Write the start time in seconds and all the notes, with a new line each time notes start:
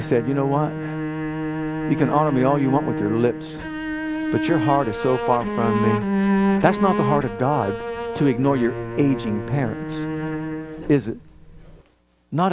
0.00 D#3
3.61 D#4
4.79 A#3
5.43 G#3
6.01 G3
6.62 G#3
7.23 A#3
8.41 A#2
9.62 D#3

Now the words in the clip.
said, You know what? You can honor me all you want with your lips, but your heart is so far from me. That's not the heart of God to ignore your aging parents, is it? Not